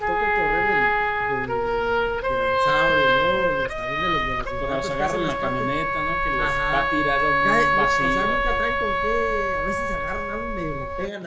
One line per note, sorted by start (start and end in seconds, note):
0.00 1.48 G#4
1.48 2.22 A#4
2.22 3.68 C5
3.68 4.42 D#5
4.45 11.08 C#5